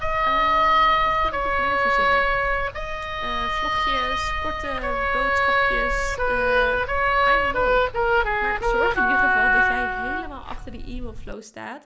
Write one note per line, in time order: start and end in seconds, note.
0.00 1.32 D#5
1.32 2.70 C#5
2.74 4.81 D#5
4.81 6.17 C#5
6.17 6.86 B4
6.87 7.54 C#5
7.54 7.88 B4
7.94 8.24 A#4
8.24 8.59 G#4
8.61 8.95 A#4
8.95 10.33 F#4